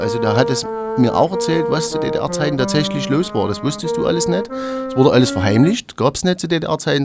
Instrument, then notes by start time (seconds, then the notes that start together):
bassoon
0.00 A#3
0.61 A3
1.31 A#3
1.89 D#3
2.27 F3
2.56 G3
3.19 G#3
3.82 A#3
4.48 C4
5.11 C#4